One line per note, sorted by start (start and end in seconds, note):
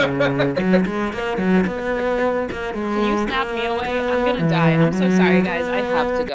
0.00 0.55 C#3
0.58 0.85 F#3
0.86 1.13 G#3
1.13 1.37 A#3
1.37 1.64 F#3
1.66 2.48 B3
2.51 2.73 A#3
2.73 3.28 G#3
3.30 3.84 A#3
3.85 4.38 B3
4.38 4.92 E3
4.92 5.45 F#3
5.45 6.27 B3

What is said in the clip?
Can you snap me away? I'm gonna die. I'm so sorry, guys. I have to go.